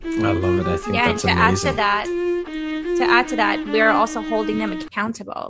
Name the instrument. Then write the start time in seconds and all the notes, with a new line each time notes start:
viola
0.04 E4
0.41 F4
0.60 G4
0.82 G#4
1.21 G4
2.03 F4
2.46 D#4
2.84 F4
3.23 D#4
3.67 D4
4.04 D#4